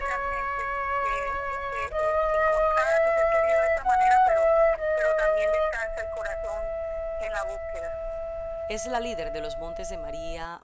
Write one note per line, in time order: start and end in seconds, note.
0.00 1.90 C#5
1.90 2.84 D#5
2.84 3.79 E5
3.83 4.28 F#5
4.28 4.76 E5
4.77 5.71 D#5
5.71 10.45 E5